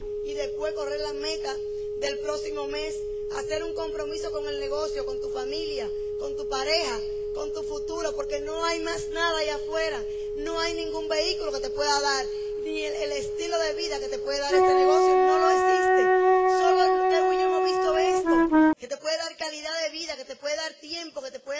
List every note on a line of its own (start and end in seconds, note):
0.00 14.46 G#4
14.47 18.21 F#4
18.21 18.48 E4
18.49 18.73 D#4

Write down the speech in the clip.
y después correr la meta del próximo mes hacer un compromiso con el negocio, con tu familia, con tu pareja, con tu futuro, porque no hay más nada allá afuera. No hay ningún vehículo que te pueda dar, ni el, estilo de vida que te puede dar este negocio, no lo existe. Solo Tebu y yo hemos visto esto, que te puede dar calidad de vida, que te puede dar tiempo, que te puede